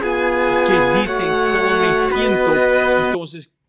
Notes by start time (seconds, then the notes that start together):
0.00 B3 F4 G#4 G#5
1.04 A3 F#4 C#5 F#5
2.11 B3 B4 D#5